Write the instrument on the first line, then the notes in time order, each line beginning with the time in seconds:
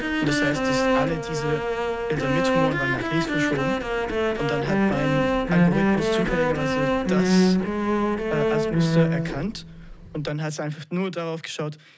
cello
0.00 D#4
0.28 D4
0.54 C4
1.08 A#3
2.18 C4
2.72 F4
3.01 E4
3.28 D4
3.56 C4
3.81 A#3
4.10 A3
4.35 A#3
4.67 G3
4.92 C4
5.48 F3
5.71 G3
5.98 A3
6.28 B3
6.55 C4
7.05 F#3
7.65 G#3
8.18 A3
8.73 E3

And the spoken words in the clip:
Und das heißt, dass alle diese Bilder mit Tumoren waren nach links verschoben. Und dann hat mein Algorithmus zufälligerweise das äh, als Muster erkannt. Und dann hat es einfach nur darauf geschaut,